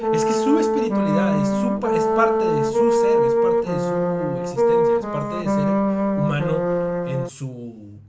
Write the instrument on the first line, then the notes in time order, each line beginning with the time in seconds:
bassoon
0.00 A3
0.88 G3
1.81 A3
2.72 A#3
3.64 F3
4.55 A#3
5.01 G#3
5.44 G3
6.38 F3